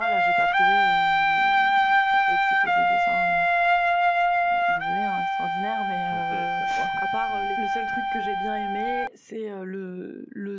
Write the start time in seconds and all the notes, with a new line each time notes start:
0.00 F5
0.53 G5
2.66 F5
4.80 G5